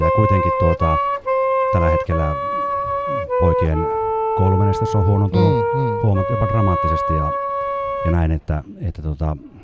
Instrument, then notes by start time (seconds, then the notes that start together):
saxophone
0.00 C5
0.78 C#5
1.24 C5
2.08 C#5
3.26 B4
3.69 A4
5.30 A#4
6.12 C#5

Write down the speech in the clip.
Ja kuitenkin tuota, tällä hetkellä poikien koulumenestys on huonontunut mm, mm. huomat jopa dramaattisesti ja, ja näin, että, että tota,